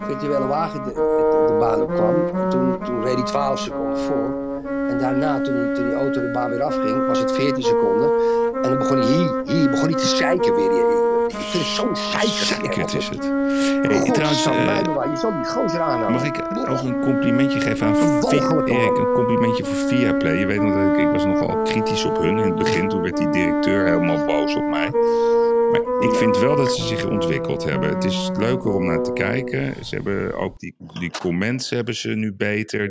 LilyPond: \new Staff \with { instrumentName = "bassoon" } { \time 4/4 \tempo 4 = 65 gis4 dis4 f8 fis8 gis4 | cis4 cis'2~ cis'16 c'8.~ | c'16 ais4 c'4 cis'8 c'8 ais8.~ | ais16 gis2 cis'4 dis'8.~ |
dis'16 e'2 cis'4 d'8 c'16~ | c'16 b4 cis'4 d'4 a8.~ | a4 d'2 ais4 | b4 e4 fis4 b,4 | }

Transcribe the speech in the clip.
virtuele wagen de, de, de baan op kwam, toen, toen reed hij 12 seconden voor. En daarna, toen die, toen die auto de baan weer afging, was het 14 seconden. En dan begon hij hier, hier begon hij te zeiken weer. Ik vind het zo'n zeiker. Zeker is het. Hey, God, trouwens, eh, mij. Je zal die gozer aanhouden. mag ik ook een complimentje geven aan. Erik? Een complimentje voor Viaplay. Je weet nog dat ik, ik was nogal kritisch op hun in het begin. Toen werd die directeur helemaal boos op mij. Maar ik vind wel dat ze zich ontwikkeld hebben. Het is leuker om naar te kijken. Ze hebben ook die, die comments hebben ze nu beter.